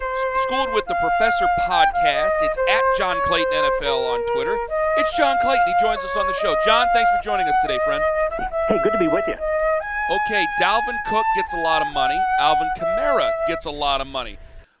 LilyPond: \new Staff \with { instrumentName = "flute" } { \time 4/4 \tempo 4 = 141 c''2 f''2 | g''8 f''8 dis''4 c''4 cis''4 | c''4 ais'2 dis''4 | f''2 cis''4 dis''4 |
f''4 fis''4 dis''4. e''16 fis''16 | e''2 dis''4 gis''4~ | gis''2 a''4 gis''4 | fis''2 e''2 | }